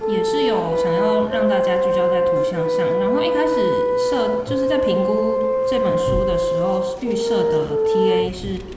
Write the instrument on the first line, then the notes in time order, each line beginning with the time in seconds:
horn
0.00 A4
0.64 B4
1.29 C5
2.54 B4
4.47 C5
7.04 A#4
7.67 A4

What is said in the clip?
也是有想要让大家聚焦在图像上，然后一开始设就是在评估这本书的时候，预设的 TA 是